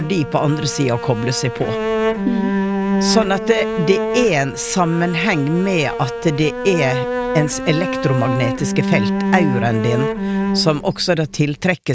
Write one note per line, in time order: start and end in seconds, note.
0.00 1.61 A#3
1.63 2.15 A3
2.15 3.22 G3
3.23 4.27 A3
4.27 6.41 A#3
6.42 7.49 B3
7.50 8.57 C4
8.59 9.66 G3
9.68 10.15 A3
10.15 10.69 G3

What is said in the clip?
de på andre sida å koble seg på. Sånn at det, det er en sammenheng med at det er ens elektromagnetiske felt, auraen din, som også da tiltrekker